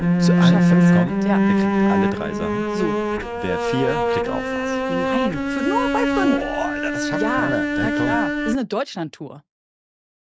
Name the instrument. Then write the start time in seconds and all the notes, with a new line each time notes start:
cello
0.00 F3
1.07 G3
2.13 G#3
3.21 A#3
4.25 C4
5.33 C#4
6.40 D4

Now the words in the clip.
zu allen Schafft fünf das. kommt, Ja. der kriegt alle drei Sachen. So. Wer vier, kriegt auch was. Nein. Für, nur bei fünf. Boah, Alter, das schafft ja, keiner. Da na komm, klar. Das ist eine Deutschland-Tour.